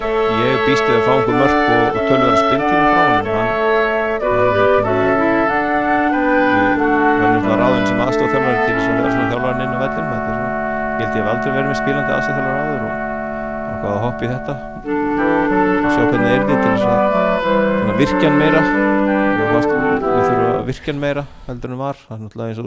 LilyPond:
<<
  \new Staff \with { instrumentName = "flute" } { \time 4/4 \tempo 4 = 93 e''2 fis''4 e''4 | fis''4 e''4. d''4 e''8~ | e''8 fis''4 g''4 fis''4 e''8~ | e''2~ e''8 d''4.~ |
d''1~ | d''2. a'4~ | a'4 b'8 c''8 d''4 c''4~ | c''4 b'4 a'4 g'4 | }
  \new Staff \with { instrumentName = "oboe" } { \time 4/4 cis''2 d''4 e''4 | d''4 cis''4. b'4 a'8~ | a'4. b'4 fis'4 b'8~ | b'8 a'4. g'8 fis'4.~ |
fis'1~ | fis'2.~ fis'8 g'8 | a'8 fis'8 g'8 a'8 b'2 | a'4. g'4 fis'8 e'4 | }
  \new Staff \with { instrumentName = "clarinet" } { \time 4/4 a'1~ | a'2~ a'8 fis'8 g'8 fis'8 | e'8 d'2.~ d'8~ | d'4 b8 cis'4 a4.~ |
a1~ | a2. d'4~ | d'4. c'8 b8 a8 g4 | d'2~ d'8 c'8 b4 | }
  \new Staff \with { instrumentName = "bassoon" } { \time 4/4 a2 d'4 cis'4 | d'4 a4. b4 cis'8~ | cis'8 d'4 b4 a4 g8~ | g8 a4 a,4 d4.~ |
d1~ | d2.~ d8 e8 | fis8 d8 g4. fis8 e4 | fis4 g4 d4 e4 | }
>>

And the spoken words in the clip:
ég býst við að fá einhver mörk og, og tölverðan spiltíma frá honum. Hann, hann hérna mm, við, hann er svona ráðin sem aðstof þjálfari til þess að vera svona þjálfarin inn á vellinum. Þetta er svona, ég held ég hef aldrei verið með spilandi aðstof þjálfari áður og ákvaða að hoppa í þetta og sjá hvernig það er því til þess að virkjan meira. Mér fannst við þurfum að virkjan meira heldur en var, það er náttúrulega eins og